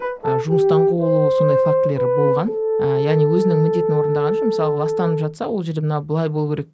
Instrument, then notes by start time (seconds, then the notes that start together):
horn
0.00 B4
0.23 A4
0.48 G4
0.99 C5
1.94 B4
2.45 A4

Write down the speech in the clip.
ә, жұмыстан қуылу сондай фактілері болған. Ә, яғни өзінің міндетін орындаған үшін мысалы ластанып жатса ол жерде мына былай болу керек